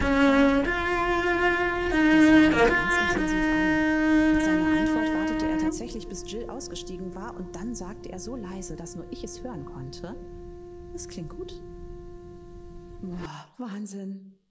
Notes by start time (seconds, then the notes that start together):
0.00 C#4
0.65 F4
1.91 D#4
2.52 A#3
2.68 F4
3.17 D#4
5.68 F4